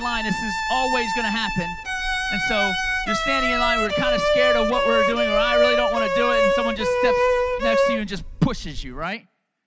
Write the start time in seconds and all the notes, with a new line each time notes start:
0.00 A5
1.84 F#5
3.06 E5
3.89 D5
4.72 C#5
5.16 D5
5.94 C#5
6.79 B4
7.59 C#5